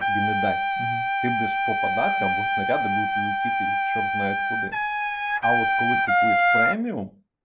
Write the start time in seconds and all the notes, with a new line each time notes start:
0.00 G5
4.71 G#5
5.41 G5
6.07 F5